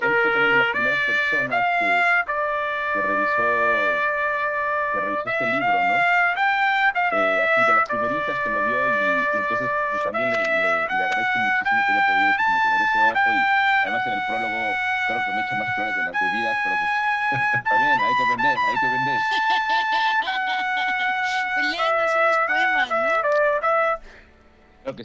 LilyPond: \new Staff \with { instrumentName = "trumpet" } { \time 4/4 \tempo 4 = 80 ais'4 d''4 f''4 d''4~ | d''2. e''8 f''8~ | f''8 g''8. f''16 e''4 d''4.~ | d''4. e''4 fis''4 g''8~ |
g''8 a''4 g''4 fis''4.~ | fis''4. gis''2 a''8 | b''8 a''16 b''16 a''2 fis''4~ | fis''4 e''4 fis''8 e''8 d''8 e''8 | }